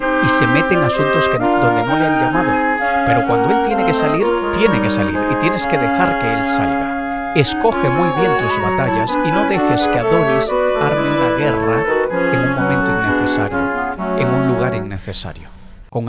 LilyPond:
<<
  \new Staff \with { instrumentName = "flute" } { \time 4/4 \tempo 4 = 129 c''4. d''8 dis''4 f''4 | g''4 gis''4 f''4 fis''4 | f''8 dis''8 cis''2 c''4 | f''1 |
fis''8 gis''4 fis''8 gis''16 b''16 ais''8 a''8 gis''8~ | gis''8 fis''4 e''4 d''4.~ | d''8 cis''4 b'4 cis''8 b'8 a'8 | gis'2 fis'2 | }
  \new Staff \with { instrumentName = "oboe" } { \time 4/4 g'2 c''4 ais'4~ | ais'4 gis'2 ais'4 | c''4 ais'2 gis'4~ | gis'1~ |
gis'8 cis''2. b'8~ | b'8 a'8 b'8 cis''4 b'4.~ | b'4 a'4 gis'4 fis'4~ | fis'4 f'4 cis'2 | }
  \new Staff \with { instrumentName = "clarinet" } { \time 4/4 dis'4. f'8 g'4 f'4 | dis'2 cis'2 | c'4 f'4 dis'2 | cis'1 |
dis'8 f'4 fis'4. e'8 d'8 | e'8 fis'8 gis'8 a'8 g'8 fis'4 e'8~ | e'4. fis'8 cis'2 | d'4 cis'8 b8 a2 | }
  \new Staff \with { instrumentName = "bassoon" } { \time 4/4 c'2. d'4 | dis'4 c'4 cis'4 ais4 | a4 ais8 gis8 g4 gis4 | cis1~ |
cis8 cis'8 c'8 ais8 gis8 fis4 b8 | cis'8 d'4 a4 b8 a8 gis8 | e8 a4 dis8 f4 fis4 | b,4 cis4 fis2 | }
>>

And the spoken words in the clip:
y se mete en asuntos que, donde no le han llamado. Pero cuando él tiene que salir, tiene que salir y tienes que dejar que él salga. Escoge muy bien tus batallas y no dejes que Adonis arme una guerra en un momento innecesario, en un lugar innecesario, con